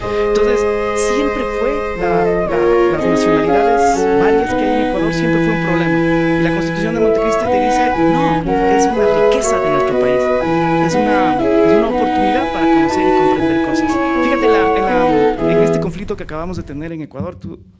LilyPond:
<<
  \new Staff \with { instrumentName = "flute" } { \time 4/4 \tempo 4 = 121 dis''1 | f''8 dis''8 cis''4 dis''4 f''4 | fis''2 gis''2~ | gis''2 e''4 fis''4 |
gis''4 fis''4 e''2 | dis''4 gis''4 fis''4 e''4 | fis''4 gis''4 a''4 gis''4~ | gis''4 fis''2 e''4 | }
  \new Staff \with { instrumentName = "viola" } { \time 4/4 c''1~ | c''4 ais'4 gis'2 | a'4 b'2.~ | b'2~ b'8 cis''8 b'4~ |
b'4 ais'4 b'4 cis''4 | b'2. gis'4 | b'1 | cis''2 b'8 a'8 gis'4 | }
  \new Staff \with { instrumentName = "viola" } { \time 4/4 gis'1 | a'4 f'4 dis'4 cis'4~ | cis'4 dis'4 e'2~ | e'2. dis'4 |
e'8 dis'8 cis'4 gis'4 fis'4~ | fis'4 e'4 dis'4 e'4 | dis'4 e'4 fis'4 e'4~ | e'2 dis'4 b4 | }
  \new Staff \with { instrumentName = "tuba" } { \time 4/4 gis1 | f4 ais4 c'4 cis'4 | fis4 b4 e2~ | e2 a4 b4 |
e4 fis4 gis4 ais4 | b4 e4 b4 cis'4 | b4 e'4 dis'4 e'8 dis'8 | cis'8 b8 a4 b4 e4 | }
>>